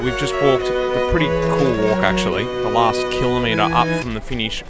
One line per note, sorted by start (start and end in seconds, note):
0.00 0.60 A#3
0.00 1.17 F#4
0.00 0.60 C#5
0.00 0.29 F#5
0.31 0.59 E5
0.59 1.15 B3
0.59 1.75 B4
0.59 1.17 D#5
1.15 1.73 E3
1.15 1.75 G#4
1.15 2.31 C#5
1.75 2.31 F#3
1.75 3.47 F#4
1.75 2.33 A#4
2.31 3.46 B2
2.31 4.02 B4
2.31 3.46 D#5
3.46 4.02 E3
3.46 3.76 E4
3.46 4.02 G#5
3.79 4.02 D#4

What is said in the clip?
We've just walked the pretty cool walk actually, the last kilometer up from the finish